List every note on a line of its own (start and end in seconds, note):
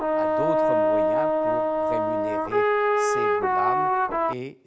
0.00 2.50 D#4
2.51 3.42 G#4
3.42 4.10 F#4
4.11 4.33 E4